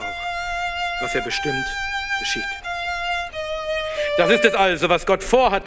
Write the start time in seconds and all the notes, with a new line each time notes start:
0.00 F5
1.29 G5
2.63 F5
3.32 D#5
3.96 D5